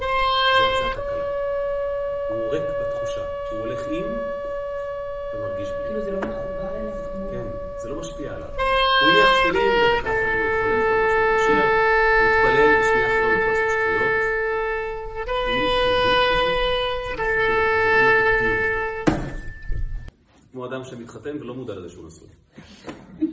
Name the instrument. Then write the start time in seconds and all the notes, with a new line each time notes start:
oboe
0.00 C5
0.95 C#5
8.57 C5
9.53 A#4
10.05 A4
15.26 B4
17.17 A4